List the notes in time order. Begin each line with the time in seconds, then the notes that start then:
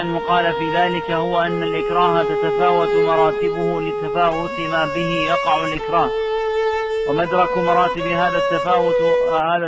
0.00 A#4
1.44 G#4
4.31 C#5
5.78 A4
7.24 B4
7.97 C#5
8.68 B4